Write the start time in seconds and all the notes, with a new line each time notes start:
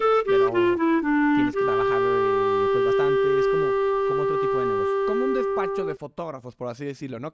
0.00 A4
0.25 G4
0.51 F4
0.76 E4
1.01 D4
1.52 G4